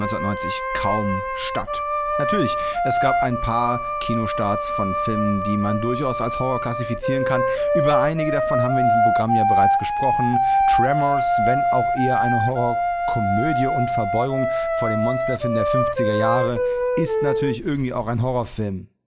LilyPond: \new Staff \with { instrumentName = "flute" } { \time 4/4 \tempo 4 = 109 c''2. d''4~ | d''4 f''4 d''2~ | d''1~ | d''8. c''4 d''4 dis''4 f''16~ |
f''8. g''4 gis''4 g''4 f''16~ | f''4.~ f''16 g''4 f''4~ f''16~ | f''2 e''2 | d''4 c''4 b'4 a'4 | }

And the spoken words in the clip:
1990 kaum statt. Natürlich, es gab ein paar Kinostarts von Filmen, die man durchaus als Horror klassifizieren kann. Über einige davon haben wir in diesem Programm ja bereits gesprochen. Tremors, wenn auch eher eine Horrorkomödie und Verbeugung vor dem Monsterfilm der 50er Jahre, ist natürlich irgendwie auch ein Horrorfilm.